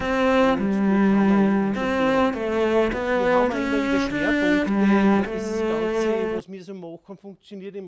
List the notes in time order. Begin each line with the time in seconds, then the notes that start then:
0.00 C4
0.57 G3
1.75 C4
2.33 A3
2.92 B3
3.51 C#4
4.10 D4
4.65 G3
5.25 A3